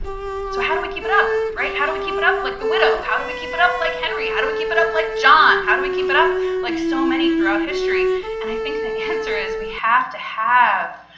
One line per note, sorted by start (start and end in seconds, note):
0.04 1.01 G4
1.01 1.53 A4
1.58 2.60 G4
2.60 2.99 A4
3.01 4.06 B4
4.06 5.36 A4
5.38 5.63 G4
5.63 6.67 F#4
6.67 7.68 E4
7.68 8.20 F#4
8.22 9.78 A4